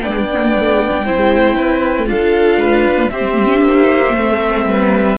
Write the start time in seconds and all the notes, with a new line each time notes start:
0.00 B3 D4 D5 G5
1.04 C4 E4 C5
1.55 B4
2.06 D4 F4 A4 F5
2.59 B4
3.10 C4 G4 C5 E5
3.60 A#3
4.14 A3 C4
4.65 G3 B4